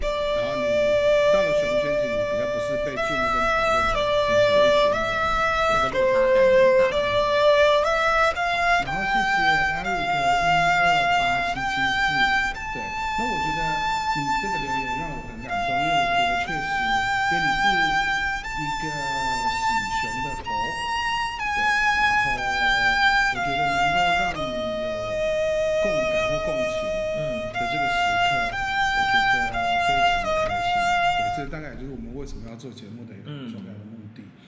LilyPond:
\new Staff \with { instrumentName = "violin" } { \time 4/4 \tempo 4 = 61 d''2. e''4 | d''4 e''4 c''4 d''4 | e''8 f''8 g''4 f''4.~ f''16 g''16~ | g''8. a''2. f''16~ |
f''8. g''2 a''4~ a''16~ | a''8. ais''4 gis''4 g''4 f''16~ | f''8. dis''2.~ dis''16 | f''4 g''4 f''8. dis''16 f''4 | }